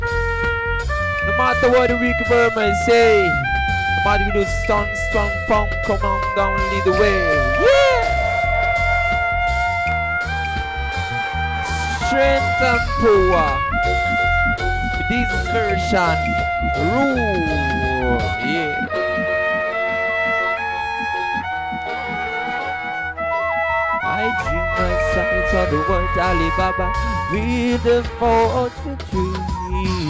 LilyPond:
\new Staff \with { instrumentName = "trumpet" } { \time 4/4 \tempo 4 = 70 ais'4 d''4 e''4 f''4 | g''4 e''2 c''4 | d''4 f''2. | g''2 f''4 cis''4 |
f''4 fis''4 f''2 | gis''4 fis''4 dis''4 e''4 | gis''4 fis''2 e''4 | fis''8 e''8 dis''4 cis''2 | }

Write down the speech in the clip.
No matter what the bird may say, no matter you do strong, strong funk, come on down, lead the way. Yeah! Strength and power. This version, rule. Yeah. I dream myself on the world Alibaba with the fortune.